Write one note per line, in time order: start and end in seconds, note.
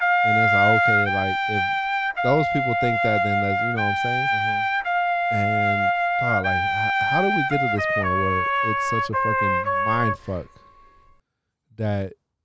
0.00 1.05 F5
1.05 2.13 G5
2.16 3.76 F5
3.76 4.83 G5
4.84 6.43 F5
6.43 7.50 G5
7.50 7.77 F5
7.78 8.03 D#5
8.03 9.10 C#5
9.13 9.64 C5
9.64 10.18 C#5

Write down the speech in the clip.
And it's like okay like if those people think that then that's you know what I'm saying? Hmm and thought like how, how did we get to this point where it's such a fucking mind fuck that